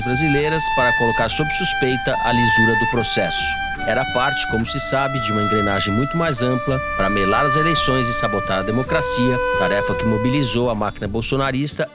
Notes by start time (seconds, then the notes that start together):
0.00 G5
0.43 A5
1.29 G5
2.12 A5
2.96 G5
3.78 F#5
4.66 E5
6.36 D5
8.87 B4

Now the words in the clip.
brasileiras para colocar sob suspeita a lisura do processo. Era parte, como se sabe, de uma engrenagem muito mais ampla para melar as eleições e sabotar a democracia, tarefa que mobilizou a máquina bolsonarista